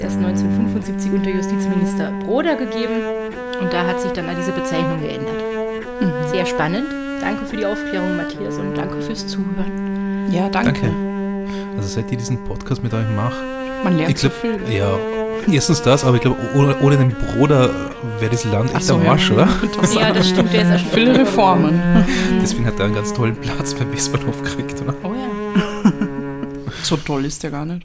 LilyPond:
\new Staff \with { instrumentName = "cello" } { \time 4/4 \tempo 4 = 72 g,4 g2 a4 | b4 c'4 a4 b4 | cis'4 d'4 d4 g4~ | g2.~ g8 c'8~ |
c'4 ais8 a4 ais4 c'8~ | c'8 cis'4 ais4 fis4 gis8 | fis8 f8 dis8 cis8 f8 fis8 gis4 | cis2 gis4 cis4 | }